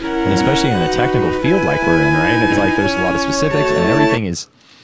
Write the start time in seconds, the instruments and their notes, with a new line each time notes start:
0.00 cello C#4, viola E4, violin A#4 F#5
0.71 cello D#4, viola F#4, violin B4
1.41 viola E4, cello E4, violin G#5
2.12 cello D#4
2.80 cello C#4, violin C#5
3.50 cello A3, viola F#4, violin A5
3.83 viola E4